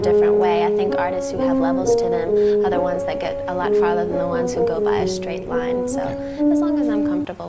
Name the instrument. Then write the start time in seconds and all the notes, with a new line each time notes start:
tuba
0.00 G#3
0.88 C#4
1.37 C4
1.85 A#3
2.26 G#3
2.72 C#4
3.62 G#3
4.10 C#4
4.32 B3
4.55 A#3
4.75 G#3
4.98 F#3
5.50 B3
5.91 C#4
6.37 D4